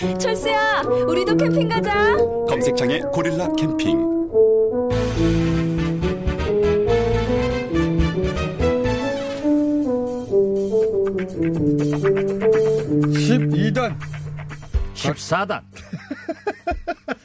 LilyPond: \new Staff \with { instrumentName = "tuba" } { \time 4/4 \tempo 4 = 140 fis4 cis'4 b4 e4 | fis8 gis8 ais4 b4 cis'4 | dis'4 e'4 a4 b4 | e2 fis4 gis4 |
ais4 b4 e4 fis4 | b4 cis'4 d'4 b4 | g4 a8 g8 fis8 e8 d4 | g4 a4 d2 | }